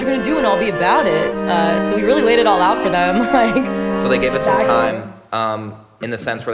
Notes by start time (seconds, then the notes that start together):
0.00 A3 F4 C5
0.67 A#3 A#4 D5
1.01 G#3
1.30 G3 D#4 D#5
1.97 G#3 G#4 C5
2.30 A#3 C#5
2.63 C4 F#4 D#5
2.94 C#4 F4 F5
3.60 G3 A#4 D#5
4.25 A3 C4 C5